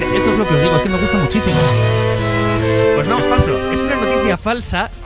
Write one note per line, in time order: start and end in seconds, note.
0.00 0.41 B2
0.00 0.40 D#4
0.00 0.42 F#4
0.00 0.42 B4
0.40 0.84 B3
0.40 2.14 F#4
0.40 0.86 B4
0.40 0.87 D#5
0.87 1.31 A#3
0.87 1.30 C#5
0.87 1.30 F#5
1.32 1.76 B3
1.32 2.60 B4
1.32 2.19 D#5
1.76 2.17 A3
2.16 2.61 G#3
2.16 3.02 E4
2.16 2.60 E5
2.60 3.04 A3
2.60 3.03 A4
2.60 3.04 C5
3.02 3.47 B3
3.02 3.46 D4
3.02 3.90 G4
3.02 3.49 D5
3.47 3.91 C4
3.47 4.34 C4
3.47 4.34 D#5
3.90 4.34 G4
3.90 4.34 C5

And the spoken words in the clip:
Esto es lo que os digo, es que me gusta muchísimo. Pues no. ¿Es falso? Es una noticia falsa